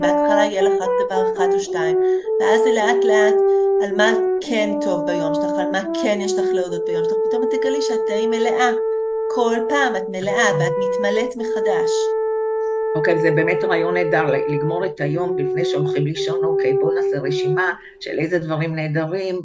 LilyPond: \new Staff \with { instrumentName = "horn" } { \time 4/4 \tempo 4 = 108 d'4 g'8 b'8 a'8 g'8 fis'4 | a'4 g'2 fis'4 | d'2~ d'8 e'8 fis'4 | a'1~ |
a'2~ a'8 b'4.~ | b'8 a'2.~ a'8~ | a'2. fis'4~ | fis'4 g'2 fis'4 | }